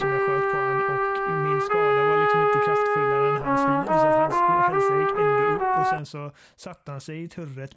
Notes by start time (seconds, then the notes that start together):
0.00 G4
1.69 G#4
3.43 C#4
3.86 D#4
4.30 F4
4.71 G4
5.15 G#4
5.59 F#4